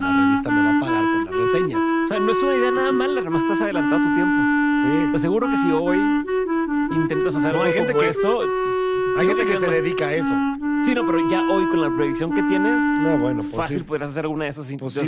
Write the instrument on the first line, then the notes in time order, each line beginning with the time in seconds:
clarinet
0.00 C#4
0.45 D4
0.84 E4
1.28 F#4
1.69 E4
2.11 F#4
3.26 E4
3.70 D4
5.38 C#4
5.82 D4
6.24 F#4
6.45 E4
6.66 D4
6.87 E4
7.09 F#4
7.31 D4
7.51 B4
7.91 A4
8.14 G4
8.38 F#4
10.14 C#4
10.57 D4
10.96 E4
12.27 D4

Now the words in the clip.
La revista me va a pagar por las reseñas. O sea, no es una idea nada mala, además estás adelantado a tu tiempo. Sí. Te aseguro que si hoy intentas hacer No, algo hay gente como que- eso, Hay gente que se dedica a eso. Sí, no, pero ya hoy con la predicción que tienes, No, bueno, posi- fácil podrías hacer alguna de esos, in- de Posible.